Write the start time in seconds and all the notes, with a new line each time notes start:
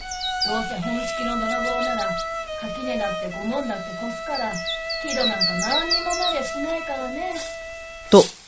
0.00 F#5
0.81 E5
2.46 D#5
3.30 E5